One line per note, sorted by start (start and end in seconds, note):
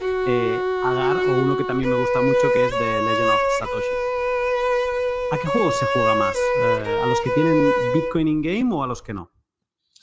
0.00 1.82 F#4
1.83 2.71 B4
2.71 3.62 C#5
3.64 5.45 B4
5.45 6.34 C#5
6.34 6.80 B4
6.84 7.24 A#4
7.24 8.15 B4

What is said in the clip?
eh, Agar o uno que también me gusta mucho que es The Legend of Satoshi. ¿A qué juegos se juega más? ¿A los que tienen Bitcoin in-game o a los que no?